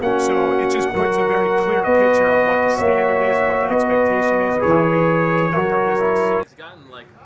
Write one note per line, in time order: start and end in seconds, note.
0.00 0.92 A#3
0.00 0.93 C#4
0.00 0.93 F#4
0.00 1.83 F#5
0.93 1.85 F#3
0.93 4.59 F#4
0.93 1.85 A#4
1.83 2.78 B3
1.83 2.77 B4
1.83 2.76 D#5
2.77 3.69 A#3
2.77 3.69 C#5
2.77 3.69 E5
3.69 4.61 B3
3.69 5.52 B4
3.69 4.61 D#5
4.59 5.55 E3
4.59 5.51 G#4
4.59 6.43 C#5
5.52 6.43 F#3
5.52 5.99 F#4
5.52 6.43 A#4
5.99 6.43 E4